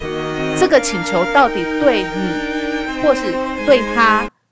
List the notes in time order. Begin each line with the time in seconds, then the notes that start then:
0.00 D#3 A#3 F#4 D#5
0.35 C4
0.70 A#3 D4 A#4 F5
1.43 D#4 G5
2.13 D4
2.86 C4 C5
3.56 G#3 G#5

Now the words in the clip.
这个请求到底对你或是对他